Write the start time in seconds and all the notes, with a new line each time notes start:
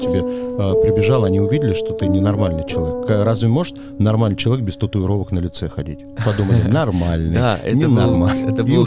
0.00 B3
0.68 A3
2.00 D4
2.35 C#4
2.70 B3
3.36 C#4
8.02 C4